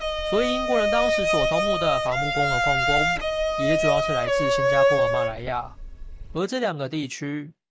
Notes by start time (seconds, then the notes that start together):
0.00 D#5
2.11 F5
3.20 D#5
4.26 C#5